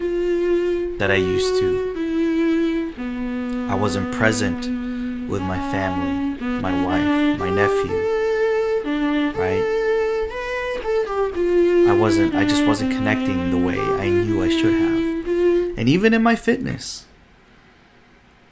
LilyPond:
\new Staff \with { instrumentName = "viola" } { \time 4/4 \tempo 4 = 122 f'2 fis'2 | e'2 b2~ | b2. cis'4~ | cis'4 b8 cis'8 d'4 g'4 |
a'2 d'4 a'4~ | a'4 b'4 a'8 g'8 f'4~ | f'8 e'8 d'4 c'2 | g'8 f'8 e'2 f'4 | }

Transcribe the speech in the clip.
that I used to. I wasn't present with my family, my wife, my nephew, right? I wasn't I just wasn't connecting the way I knew I should have. And even in my fitness,